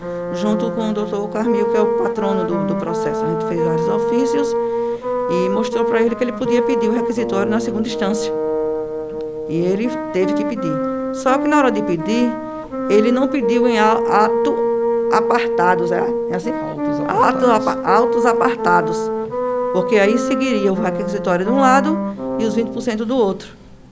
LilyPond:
\new Staff \with { instrumentName = "bassoon" } { \time 4/4 \tempo 4 = 84 f2 ais4 a8 g8 | a4 ais2 b4 | ais8 gis8 ais4 ais,4 dis4~ | dis4.~ dis16 dis'8 d'8 c'4 d'16~ |
d'8. dis'4 c'4 ais4~ ais16~ | ais2. dis'8 d'8 | c'4 ais4 a4 b4 | c'4 f4 g4 c4 | }